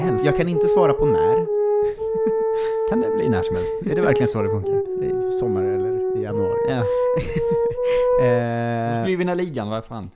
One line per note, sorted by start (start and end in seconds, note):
0.00 0.47 F#4
0.52 0.96 G#4
0.96 1.44 A4
1.44 1.93 G#4
1.97 3.86 A4
3.86 4.34 G#4
4.36 4.61 A4
4.62 4.83 G4
4.83 6.28 F#4
6.28 6.76 A#4
6.76 7.24 B4
7.25 7.74 A#4
7.74 8.42 B4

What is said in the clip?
helst? Jag kan inte svara på när. Kan det bli när som helst? Är det verkligen så det funkar? Sommar eller i januari. Ja. Eh, Du skulle ju vinna ligan, vad fan?